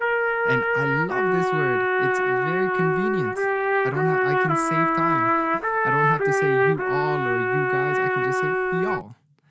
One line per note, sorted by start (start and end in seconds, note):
0.00 1.09 A#4
1.09 3.36 F#4
3.36 3.92 G4
3.95 4.48 F#4
4.48 5.61 E4
5.62 6.19 A4
6.20 6.76 G4
6.78 9.01 F#4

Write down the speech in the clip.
And I love this word. It's very convenient. I don't have I can save time. I don't have to say you all or you guys. I can just say y'all.